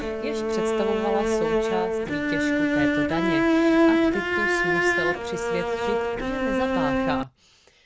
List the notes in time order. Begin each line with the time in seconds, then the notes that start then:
0.00 A3
2.08 D4
3.09 E4
4.12 F4
5.14 A#3
6.20 C4